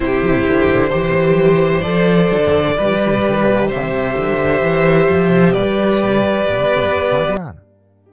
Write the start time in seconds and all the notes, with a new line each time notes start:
0.00 C3 E4 G4 C5
0.47 D3
0.89 E3 G4 C5
1.80 F3 A4 D5
2.30 D3
2.77 G3 G4 B4
3.67 C3 C5 E5
4.17 D3
4.61 E3
5.08 F3
5.53 G3 B4 D5
6.46 B3